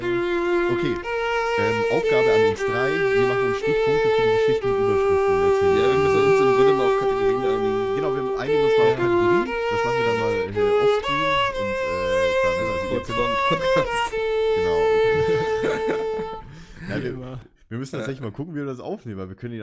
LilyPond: \new Staff \with { instrumentName = "violin" } { \time 4/4 \tempo 4 = 117 f'2 ais'2 | a'4 g'2 a'4~ | a'4 g'2.~ | g'1~ |
g'8 a'4 f'4 ais'4.~ | ais'8 gis'4 cis''4 c''4.~ | c''4. cis''4 c''8 ais'8 a'8~ | a'1 | }